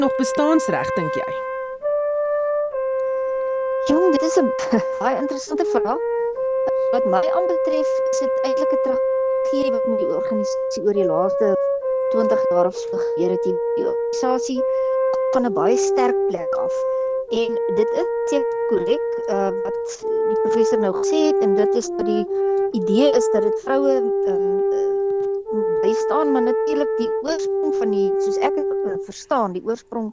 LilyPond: \new Staff \with { instrumentName = "horn" } { \time 4/4 \tempo 4 = 66 c''2 d''4 c''4~ | c''2 gis'8 ais'8 c''4~ | c''1 | cis''4 c''4 ais'2 |
c''4 g'4 c''4 ais'4~ | ais'2 a'4 g'4 | f'8 g'8 a'4 g'2 | a'2 g'2 | }